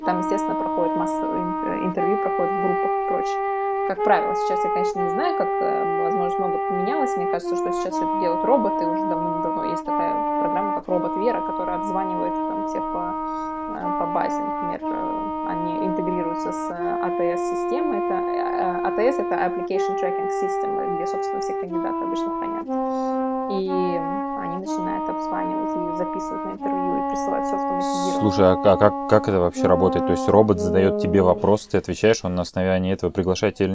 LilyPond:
\new Staff \with { instrumentName = "saxophone" } { \time 4/4 \tempo 4 = 61 dis'2 g'2 | gis'4 g'2~ g'8 f'8 | dis'2 d'4 dis'4~ | dis'2 d'4 dis'4~ |
dis'4 f'2. | g'2 e'4 c'4 | cis'4 dis'2 cis'4~ | cis'2 c'4 gis4 | }